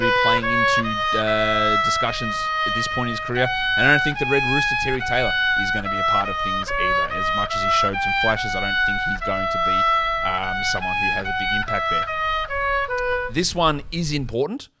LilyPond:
\new Staff \with { instrumentName = "oboe" } { \time 4/4 \tempo 4 = 144 b'4 cis''4 dis''4 e''4~ | e''4 dis''2. | fis''2 gis''2 | fis''2 e''4 dis''4 |
cis''4 dis''4 e''4 g''4 | fis''2 e''2~ | e''4 fis''4 gis''4 fis''4 | e''4 dis''4 cis''4 b'4 | }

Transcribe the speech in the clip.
be playing into uh, discussions at this point in his career, and I don't think the Red Rooster Terry Taylor is going to be a part of things either. As much as he showed some flashes, I don't think he's going to be um, someone who has a big impact there. This one is important,